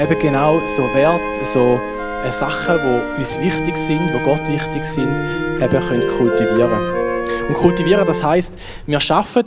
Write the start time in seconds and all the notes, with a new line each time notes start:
0.00 G#3 D#4 C5 G#5
1.97 F5
2.62 A#3 D4 A#4
3.28 D#3 D#4 G5
4.94 D3 F4 F5
5.31 D#3
5.60 F3 A4 C5
5.95 G3 A#4
6.24 A3 C5 F5
6.60 F3 D#5
6.92 A#3 C#5
7.27 A#4
7.57 F3 C5
7.92 A4